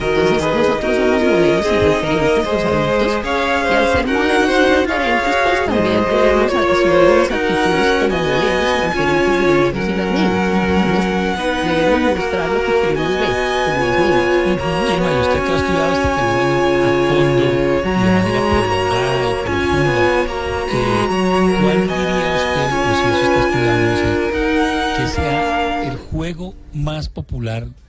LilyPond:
<<
  \new Staff \with { instrumentName = "violin" } { \time 4/4 \tempo 4 = 74 dis''1 | f''4 fis''4 f''4 dis''4 | cis''4 fis''4 gis''2 | fis''1 |
gis''2 ais''8 gis''4.~ | gis''2 ais''2 | gis''4 ais''2 gis''4~ | gis''2 fis''4 f''4 | }
  \new Staff \with { instrumentName = "violin" } { \time 4/4 ais'8 b'8 ais'4 gis'8 ais'8 c''4 | cis''8 c''8 ais'8 c''8 cis''4 c''4 | cis''8 c''8 ais'4 dis''4 cis''4 | ais'2 b'4 ais'4 |
dis''4 cis''2.~ | cis''1~ | cis''4. b'8 cis''8 ais'8 dis''4 | cis''8 b'8 ais'2. | }
  \new Staff \with { instrumentName = "viola" } { \time 4/4 fis'8 gis'8 fis'8 f'8 dis'4 gis'4~ | gis'4 fis'4 gis'4. fis'8 | f'4 fis'2 f'4 | cis'2 dis'4 fis'4~ |
fis'4 f'4 fis'2 | f'2 fis'2 | f'4 fis'2. | f'2 dis'4 d'4 | }
  \new Staff \with { instrumentName = "cello" } { \time 4/4 dis4 dis'8 cis'8 c'8 ais8 gis4 | cis'4 dis'4 f'8 fis'8 gis,8 gis8 | ais4 dis'8 cis'8 b4 cis'4 | fis2 b4 ais4 |
b2 ais8 b8 cis'4 | cis2 fis8 gis8 ais4 | cis'8 b8 ais8 gis8 fis4 b4 | cis'4 d'4 dis'4 ais4 | }
>>